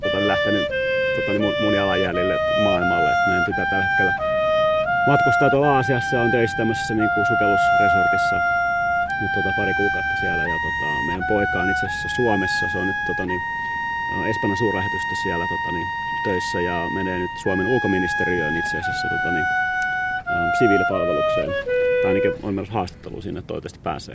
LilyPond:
\new Staff \with { instrumentName = "clarinet" } { \time 4/4 \tempo 4 = 86 d''4 c''4 d''4 dis''4 | f''4 g''4 dis''4 f''4 | g''2 f''2~ | f''4 g''2 ais''4 |
fis''4 gis''2 ais''4~ | ais''1~ | ais''4 gis''2 fis''4~ | fis''4 f''4 dis''8. cis''16 b'4 | }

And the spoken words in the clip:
tota, lähtenyt tota, niin mun, mun jalanjäljille maailmalle. että meidän tytär tällä hetkellä matkustaa tuolla Aasiassa, on töissä tämmöisessä niin kuin sukellusresortissa nyt tota, pari kuukautta siellä. Ja tota, meidän poika on itse asiassa Suomessa, se on nyt tota, niin, Espanjan suurlähetystä siellä tota, niin, töissä ja menee nyt Suomen ulkoministeriöön itse asiassa tota, niin, siviilipalvelukseen. Tai ainakin on myös haastattelu sinne, toivottavasti pääsee.